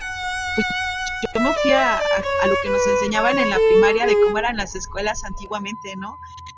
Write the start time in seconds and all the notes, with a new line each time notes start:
0.00 F#5
1.34 E5
1.56 D5
1.77 E5
1.99 D5
2.23 C#5
2.65 B4
3.13 C#5
3.53 A4
4.01 G#4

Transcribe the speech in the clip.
pues yo me fui a, lo que nos enseñaban en la primaria de cómo eran las escuelas antiguamente, ¿no?